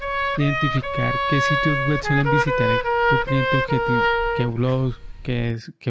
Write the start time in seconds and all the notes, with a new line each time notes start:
0.00 C#5
0.39 D#5
0.82 C#5
2.03 G#4
2.24 A#4
2.46 B4
2.84 A#4
3.27 C5
3.68 A#4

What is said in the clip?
identificar qué sitios web suelen visitar el tu cliente objetivo, qué blogs, qué, es, qué